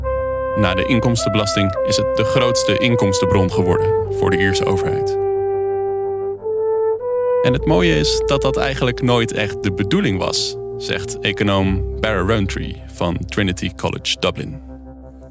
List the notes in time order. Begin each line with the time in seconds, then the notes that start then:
0.02 C5
1.18 E5
1.75 C5
2.89 B4
3.51 A4
4.05 G4
6.41 A4
6.99 B4
7.59 A4
8.73 G4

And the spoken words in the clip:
Na de inkomstenbelasting is het de grootste inkomstenbron geworden voor de Ierse overheid. En het mooie is dat dat eigenlijk nooit echt de bedoeling was, zegt econoom Barra Rowntree van Trinity College Dublin.